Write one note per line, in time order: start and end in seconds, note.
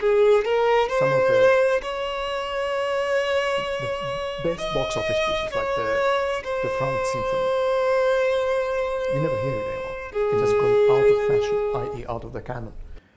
0.00 0.44 G#4
0.44 0.89 A#4
0.89 1.81 C5
1.81 4.58 C#5
4.58 5.50 D#5
5.50 6.43 C#5
6.44 10.12 C5
10.12 11.96 G#4